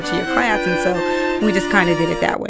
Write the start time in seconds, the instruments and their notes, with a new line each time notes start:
0.00 cello B3, viola D4, violin D5 F#5
0.24 cello C4, viola E4, violin C5
0.45 cello D4, viola F4, violin B4 G5
0.93 cello D#4, violin C5 A5
1.39 cello D4, violin D5 A#5
1.91 cello A#3